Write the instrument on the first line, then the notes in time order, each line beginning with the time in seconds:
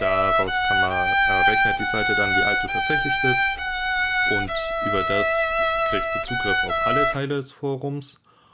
violin
0.00 E5
0.47 F#5
0.90 G5
1.79 F#5
2.67 G5
3.57 F#5
4.47 E5
6.27 F#5
6.68 E5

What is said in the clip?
Daraus kann man äh, rechnet die Seite dann, wie alt du tatsächlich bist. Und über das kriegst du Zugriff auf alle Teile des Forums.